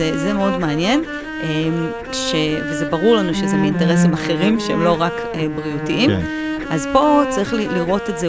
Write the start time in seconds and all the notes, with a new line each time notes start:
0.00 C#4
0.40 C4
0.62 A#3
0.82 C4
1.05 D4
1.23 D#4
1.63 A#3
2.05 C4
2.50 D4
2.91 D#4
3.32 G3
3.72 F3
4.13 D#3
4.54 G#3
4.94 A#3
5.40 D#3
6.20 D#4
6.63 C#4
7.02 C4
7.45 C#4
7.65 B3
7.90 A#3